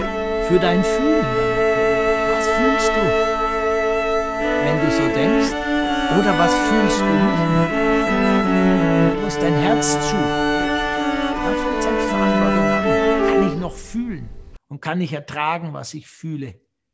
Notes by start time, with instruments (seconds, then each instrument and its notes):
0.00 cello A3, viola C#4, violin A4 E5
4.40 cello B3, viola D4
4.77 cello C#4, viola E4
5.11 cello A3, viola C#4
5.50 cello D4, viola D4, violin F#5
5.86 cello C#4
6.24 cello B3, violin B4
6.61 cello A3
6.96 cello G3, violin E5
7.33 cello E3
7.69 cello A3, viola C#4, violin A4
8.08 cello G3, viola B3
8.43 cello F#3, viola C#4
8.79 cello E3
9.13 cello D3, viola D4, violin F#5
10.66 cello D4
11.00 cello C#4
11.34 cello B3, violin B4
11.71 cello A3
12.07 cello G3, violin E5
12.83 cello A3, viola C#4, violin A4
13.17 violin G4